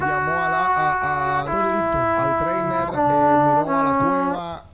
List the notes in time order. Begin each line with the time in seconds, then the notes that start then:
0.00 F#4
1.46 E4
2.93 D4
3.66 C#4